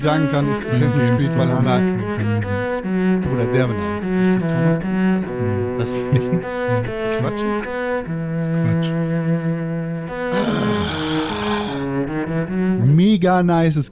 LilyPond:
\new Staff \with { instrumentName = "cello" } { \time 4/4 \tempo 4 = 149 cis'4 gis8 a8 b4 e4 | fis4 gis8 ais8 b4 fis4 | b,4 gis4 fis4 e4 | fis4 b,2. |
b4 a4 gis4 b4 | e1~ | e4 b4 gis4 dis4 | gis4 cis4 dis8 e8 fis4 | }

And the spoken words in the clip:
sagen kann, ist Assassin's Creed Valhalla. Gegangen sind. Bruder, derbe nice. Habe ich dich Thomas genannt? Weiß ich nicht. Ja. Hast du echt? Ist Ja, das klar. Quatsch jetzt? Das ist Quatsch. Mega nices